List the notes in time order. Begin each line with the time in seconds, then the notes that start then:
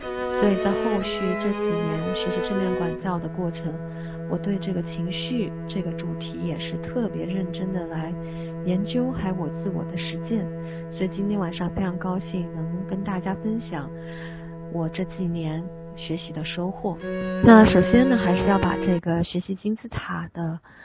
0.00 B3 F#4 B4 D#5
0.51 A3
0.99 G#3 G#4 E5
1.51 D#5
1.99 B3 A4
2.50 F#4
2.99 E3 G#4 E5
17.00 F#3 F#4 C#5
18.02 A#4
18.50 E4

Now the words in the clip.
所以在后续这几年学习正面管教的过程，我对这个情绪这个主题也是特别认真的来研究，还有我自我的实践。所以今天晚上非常高兴能跟大家分享我这几年学习的收获。那首先呢，还是要把这个学习金字塔的